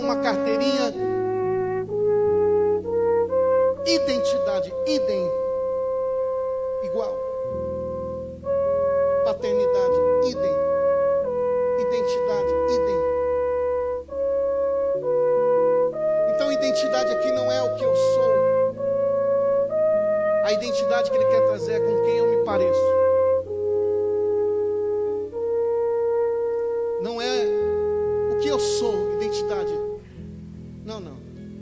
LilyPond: \new Staff \with { instrumentName = "horn" } { \time 4/4 \tempo 4 = 64 cis'4 fis'4 gis'4 ais'8 c''8 | cis''4 c''2.~ | c''4 cis''4 b'4 cis''4 | b'2. cis''4 |
b'4 dis''2 c''4 | cis''4 dis''4 cis''8 c''8 ais'4 | c''4 gis'2 ais'4~ | ais'4 gis'2. | }